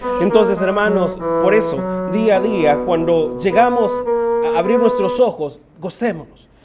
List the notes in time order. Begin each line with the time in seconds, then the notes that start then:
0.01 B3
0.29 A#3
0.55 G#3
0.84 F#3
1.18 E3
1.75 F#3
2.30 B2
3.49 B3
4.04 A#3
4.61 B3